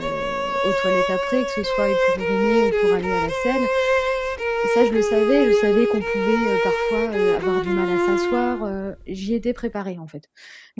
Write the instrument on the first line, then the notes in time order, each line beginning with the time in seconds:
violin
0.00 C#5
1.63 C5
2.19 A#4
2.71 G#4
3.02 A#4
3.28 C5
4.38 A#4
4.94 G#4
6.00 A#4
7.12 G#4
7.41 F#4
7.65 F4